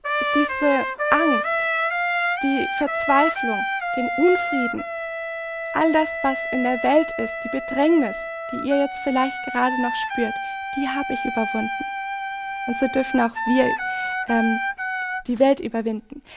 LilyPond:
\new Staff \with { instrumentName = "trumpet" } { \time 4/4 \tempo 4 = 126 d''4 c''4 d''4 e''4 | f''4 g''4 e''4 g''4 | f''2 e''2~ | e''1~ |
e''2~ e''16 fis''4.~ fis''16~ | fis''16 a''4 g''2~ g''8.~ | g''1 | a''4 fis''4 g''4 fis''4 | }